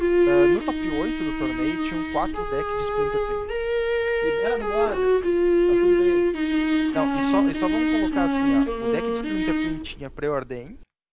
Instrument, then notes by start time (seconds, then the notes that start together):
viola
0.00 F4
0.60 D#4
2.33 G#4
3.49 A#4
4.61 G#4
4.92 F#4
5.23 F4
6.34 D#4
6.93 C#4
7.54 D#4
8.12 C#4
8.66 A#3
9.24 D#4